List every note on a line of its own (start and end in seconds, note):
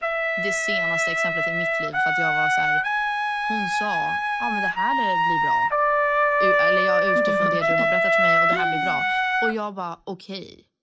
0.01 1.92 E5
1.92 2.83 F#5
2.83 4.74 G#5
4.75 5.70 A#5
5.71 7.60 D5
7.60 8.55 E5
8.55 9.51 F#5